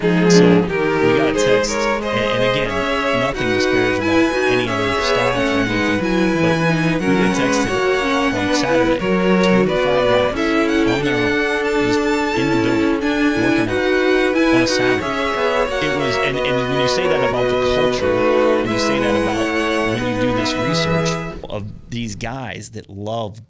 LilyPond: <<
  \new Staff \with { instrumentName = "violin" } { \time 4/4 \tempo 4 = 90 gis'4 ais'4 c''8 cis''8 dis''4 | e''4 fis''4 gis''4 e''4 | fis''4 gis''4. fis''4.~ | fis''4. cis''4 d''4 e''8 |
fis''16 g''16 fis''4 a''2 gis''8~ | gis''8 fis''4 gis''8 fis''8 e''4 fis''8 | e''8 dis''4 cis''8 dis''4 b'4 | e''8 fis''2 e''4. | }
  \new Staff \with { instrumentName = "violin" } { \time 4/4 dis'8 d'8 g'4 gis'8 ais'8 c''4 | cis''4 b'2 cis''4~ | cis''8 b'2 ais'8 b'8 cis''8~ | cis''8 b'4 ais'4 b'4 a'8~ |
a'1~ | a'8 b'2 cis''4.~ | cis''8 b'4 ais'8 b'4 fis'4 | b'4 cis''4 b'2 | }
  \new Staff \with { instrumentName = "viola" } { \time 4/4 gis4 dis'2 gis'4~ | gis'4 fis'4 e'8 fis'8 gis'4 | cis'8 dis'8 e'4 dis'8 cis'4 fis'8 | cis'8 d'8 e'8 fis'2 e'8~ |
e'8 d'2 e'4 d'8 | e'8 fis'4 e'8 fis'8 gis'4 fis'8~ | fis'2. dis'4 | e'2 dis'4 gis'4 | }
  \new Staff \with { instrumentName = "cello" } { \time 4/4 f4 dis4 gis2 | cis'4 dis'4 e'8 dis'8 cis'8 b8 | a8 gis8 fis8 e4 fis8 gis8 ais8~ | ais8 b4 fis4 b4 cis'8~ |
cis'8 d'2 cis'4 d'8~ | d'8 dis'4 e'8 dis'8 cis'8 b8 ais8~ | ais8 b4. b,4 a4 | gis4 a4 b4 e4 | }
>>